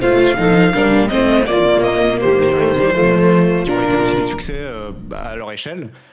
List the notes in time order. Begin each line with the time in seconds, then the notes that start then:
0.00 A3 F4 C5 F5
0.36 F3 D#4 A4
0.73 G3 D4 A#4
1.07 A3 C4 C5 D#5
1.46 A#3 F4 D5
1.82 D#5
2.19 D#3 G4 C5
2.57 A3
2.77 G3
2.91 F3 A3 F4
3.66 A#2 D4 A#4